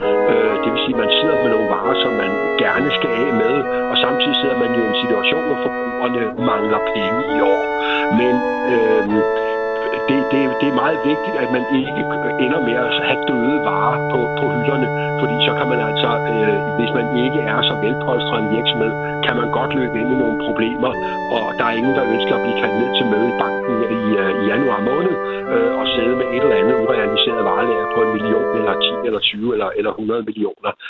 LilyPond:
<<
  \new Staff \with { instrumentName = "trumpet" } { \time 4/4 \tempo 4 = 66 gis'4 dis''4 e''2 | dis''2. e''4 | fis''4 gis''4 a''2~ | a''4 fis''2.~ |
fis''1~ | fis''2. a''4 | g''2 d''2 | e''2 d''2 | }
  \new Staff \with { instrumentName = "horn" } { \time 4/4 dis'4 gis'4 fis'8 gis'8 ais'4 | b'2. a'4~ | a'4 b'4 cis''2~ | cis''4 a'2.~ |
a'1~ | a'1 | b'1 | c''2 b'8 a'8 b'4 | }
  \new Staff \with { instrumentName = "trombone" } { \time 4/4 b8 cis'8 dis'4 cis'4 fis'4~ | fis'2. e'4 | d'2 e'2~ | e'4 d'2.~ |
d'1~ | d'1~ | d'2 g'2~ | g'4 a'8 g'8 f'4 e'4 | }
  \new Staff \with { instrumentName = "tuba" } { \time 4/4 gis8 ais8 b4 ais4 fis4 | b2. cis'4 | d'4 b4 a2~ | a4 d2.~ |
d1~ | d2 d'4 fis4 | g1 | c'8 b8 a2 gis4 | }
>>